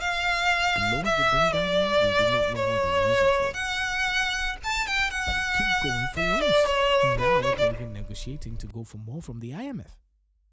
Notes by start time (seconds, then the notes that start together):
0.00 F5
1.04 E5
1.52 D5
2.55 C#5
3.53 F#5
4.63 A5
4.86 G5
5.10 F#5
6.16 E5
6.41 D5
6.66 C#5
7.18 B4
7.42 C#5
7.58 D5